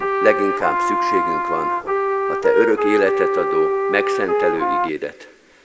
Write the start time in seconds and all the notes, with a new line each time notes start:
0.00 G4
0.62 F4
1.86 G4
2.43 A#4
2.76 G#4
3.06 G4
4.27 G#4
4.59 F4